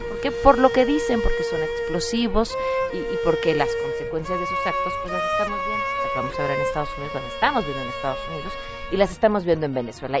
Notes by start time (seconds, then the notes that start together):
0.00 A#4
2.49 C5
2.89 A#4
4.24 C#5
5.07 D#5
5.48 C#5
6.32 C5
6.73 C#5